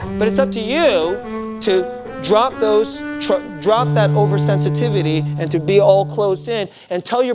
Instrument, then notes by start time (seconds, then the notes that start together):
double bass
0.00 G3
0.80 C4
1.04 B3
1.23 A3
1.64 B3
2.09 C4
2.52 C#4
2.93 D4
3.76 D3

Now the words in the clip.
But it's up to you to drop those tr- drop that oversensitivity and to be all closed in and tell your